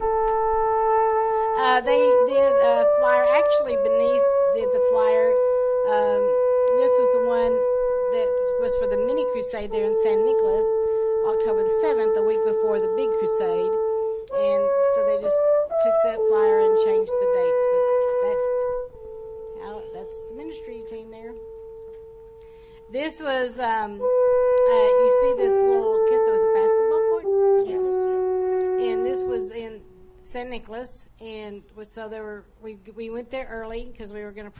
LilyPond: \new Staff \with { instrumentName = "horn" } { \time 4/4 \tempo 4 = 65 a'2 b'8 cis''8 d''4 | cis''4 b'2.~ | b'2~ b'8 a'4.~ | a'2.~ a'8 cis''8~ |
cis''8 d''8 e''8 a'4 b'4.~ | b'8 a'2.~ a'8~ | a'2 b'4. g'8 | a'4. g'8 fis'2 | }